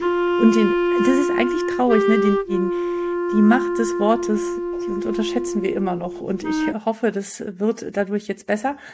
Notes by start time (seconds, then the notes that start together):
0.00 F4
1.86 G4
2.45 F4
6.42 D#4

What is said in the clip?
und den, das ist eigentlich traurig, ne, den, den, die Macht des Wortes, die unterschätzen wir immer noch. Und ich hoffe, das wird dadurch jetzt besser.